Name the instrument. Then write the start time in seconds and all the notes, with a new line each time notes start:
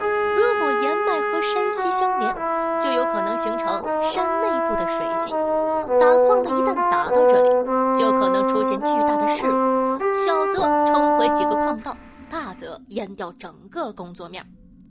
trombone
0.00 G#4
1.76 F#4
2.36 E4
3.84 D#4
4.14 E4
5.30 D#4
5.86 B3
6.48 C4
6.75 F4
7.08 B3
7.65 C4
8.79 D4
9.41 C4
9.99 G4
10.60 D4